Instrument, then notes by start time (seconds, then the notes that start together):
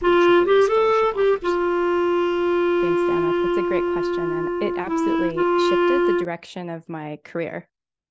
clarinet
0.01 F4
0.46 G4
0.68 A4
1.14 G4
1.42 F4
4.86 E4
5.34 F4